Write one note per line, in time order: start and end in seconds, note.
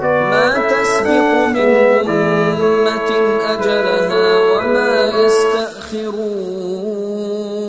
0.00 0.52 B3
0.00 0.51 F#4
0.00 0.53 B4
0.00 0.52 D5
0.53 1.03 C#4
0.53 1.04 E4
0.53 1.55 A4
0.53 1.04 E5
1.04 1.53 D4
1.04 1.55 D4
1.04 1.54 F#5
1.53 2.05 G#3
1.53 2.04 B3
1.53 2.06 B4
1.53 2.05 E5
2.05 2.56 E3
2.05 5.61 E4
2.05 2.57 G#4
2.05 2.57 D5
2.56 3.57 A3
2.56 3.60 A4
2.56 3.58 C#5
3.57 4.08 G#3
3.57 4.09 B4
3.57 4.10 B4
4.09 4.60 A3
4.09 4.60 A4
4.09 4.58 C#5
4.58 5.12 G#3
4.58 5.09 B4
4.58 5.11 B4
5.10 5.61 A3
5.10 5.61 A4
5.10 5.61 C#5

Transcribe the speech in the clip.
ما تسبق من أمة أجلها وما يستأخرون